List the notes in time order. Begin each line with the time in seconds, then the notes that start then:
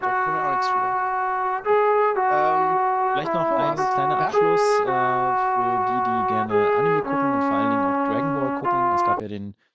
0.01 F#4
1.64 G#4
2.15 F#4
3.23 E4
3.77 F#4
4.32 G#4
4.86 F#4
6.49 G#4
7.04 C#4
8.64 F4